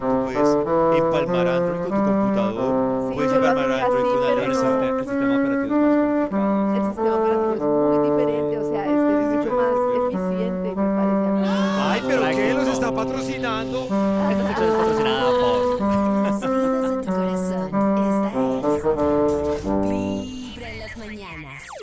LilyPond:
\new Staff \with { instrumentName = "bassoon" } { \time 4/4 \tempo 4 = 95 c8 d8 e4 f4 g4 | c4 c'4 b4 c'4 | cis'4 d'4 g4 a4 | d2 d'4 b4 |
fis4 g2 c4~ | c2 g4 a4 | b4 g4 c'4 fis4 | g4 c8 d16 dis16 d4 g,4 | }